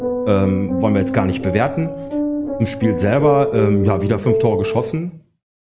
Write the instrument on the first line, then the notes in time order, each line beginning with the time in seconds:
tuba
0.00 B3
0.68 C4
1.42 C#4
2.10 D4
2.46 C#4
2.81 B3
3.19 A3
3.52 G3
4.23 A3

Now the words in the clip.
Ähm, wollen wir jetzt gar nicht bewerten. Im Spiel selber, ähm, ja, wieder fünf Tore geschossen.